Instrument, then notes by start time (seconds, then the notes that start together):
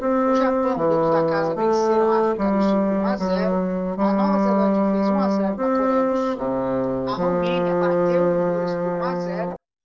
bassoon
0.00 C4
0.76 E3
1.55 A3
2.37 G3
3.19 F#3
3.96 G3
5.56 C4
6.37 C3
7.16 F3